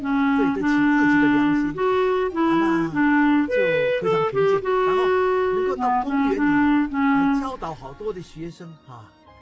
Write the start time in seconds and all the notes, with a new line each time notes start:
0.00 C#4
0.59 D4
1.74 F#4
2.31 E4
2.91 D4
3.48 B4
4.02 A4
4.32 G4
4.61 F#4
5.75 B3
6.05 C#4
6.34 D4
6.89 C#4